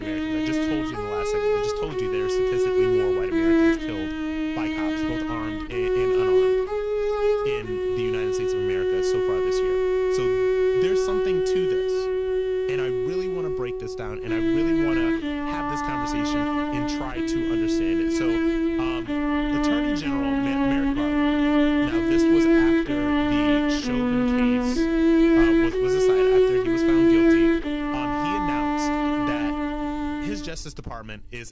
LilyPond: \new Staff \with { instrumentName = "viola" } { \time 4/4 \tempo 4 = 63 dis'4 gis'4 fis'4. e'8 | dis'2 fis'4 gis'4 | fis'1~ | fis'2. e'4 |
d'2 e'2 | d'4 cis'4 d'4 e'4 | d'4 b4 e'4 fis'4 | e'4 d'2. | }